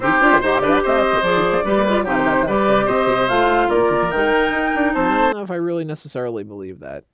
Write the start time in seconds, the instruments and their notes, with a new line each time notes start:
0.00 bassoon C4, clarinet D#4, oboe G4, flute C5
0.20 bassoon D4, clarinet F4
0.40 bassoon D#4, clarinet G4, oboe C5
0.59 bassoon D4, oboe B4, flute D5
0.82 bassoon C4, oboe C5, flute D#5
1.22 bassoon F3, clarinet G#4, flute D5
1.64 bassoon G3, clarinet G4, oboe B4
1.87 clarinet F4
2.04 bassoon C3, clarinet D#4, oboe G4, flute C5
2.46 bassoon G3, clarinet G4, oboe B4, flute D5
2.85 bassoon C4, oboe C5, flute D#5
3.28 bassoon A3, clarinet F4, flute F5
3.68 bassoon A#3, oboe A#4, flute D5
4.11 bassoon D#3, clarinet D#4, flute G5
4.50 bassoon D#4
4.75 bassoon D4
4.93 bassoon C4, oboe C5, flute A5